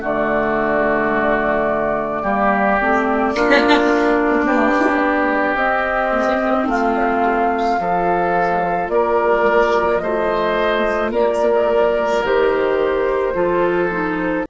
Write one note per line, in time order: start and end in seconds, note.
0.00 2.23 D3
0.00 2.23 A3
0.00 2.22 F#4
0.00 5.55 D5
2.22 2.78 G3
2.22 2.79 A#3
2.22 3.33 G4
2.80 3.34 A3
2.80 3.35 C4
3.34 4.45 A#3
3.34 5.57 D4
3.34 4.45 F4
4.45 5.54 B3
4.45 6.67 G4
5.54 6.65 C4
5.54 7.79 C4
5.54 6.66 D#5
6.65 7.76 A3
6.65 7.79 F4
6.65 8.89 F5
7.79 8.88 F3
7.79 12.23 F4
7.79 8.92 A4
8.88 10.00 A#3
8.88 10.02 A#4
8.88 9.98 D5
9.98 11.12 A3
9.98 11.11 C5
9.98 11.09 D#5
11.11 12.23 A#3
11.11 13.33 A#4
11.11 12.23 D5
12.23 13.34 D#3
12.23 13.33 G4
12.23 14.46 C5
13.33 14.45 F3
13.33 13.89 F4
13.33 14.46 A4
13.91 14.46 D#4